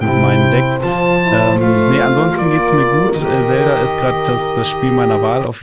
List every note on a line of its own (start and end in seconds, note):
0.00 0.82 C3
0.00 0.80 E4
0.00 2.37 C5
0.00 0.78 G5
0.80 1.56 F3
0.80 1.19 F4
0.80 1.60 A5
1.21 1.56 E4
1.56 2.34 A3
1.56 3.12 F4
1.56 2.37 F5
2.36 3.13 A#3
2.36 4.69 A#4
2.36 3.12 D5
3.12 5.47 D#3
3.12 5.47 G4
3.12 5.46 D#5
4.69 5.47 G4